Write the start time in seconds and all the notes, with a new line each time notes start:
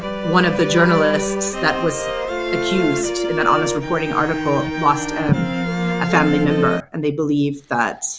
0.00 G3 G4 B4 D5
1.51 C4 C5 D#5
1.90 A#3
2.27 A3 F4 F5
3.02 A#3 A#4 D5
3.80 D#3 D#4 G5
4.94 D4
5.32 F3 C4 F5
5.66 A#3
6.06 C4 A4
6.47 D#5